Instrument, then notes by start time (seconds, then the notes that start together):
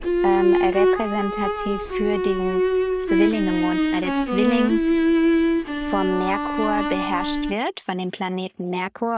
viola
0.04 F4
0.74 F#4
0.94 G#4
1.89 F#4
3.08 E4
3.32 D#4
4.03 C#4
4.26 B3
4.69 E4
5.67 D4